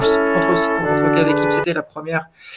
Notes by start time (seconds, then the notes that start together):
0.00 A3 C#4 E4 A4
0.81 D3 D4 F#4
1.25 G#4 B4